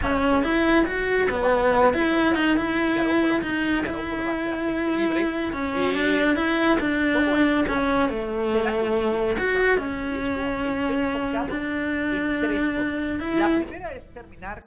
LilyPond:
\new Staff \with { instrumentName = "cello" } { \time 4/4 \tempo 4 = 141 cis'4 e'4 fis'4 b4~ | b8 e'4 dis'8 e'2 | dis'4 e'2.~ | e'4 cis'4 d'4 e'4 |
d'2 cis'4 a4~ | a2 fis'4 cis'4~ | cis'2. d'4~ | d'2. e'4 | }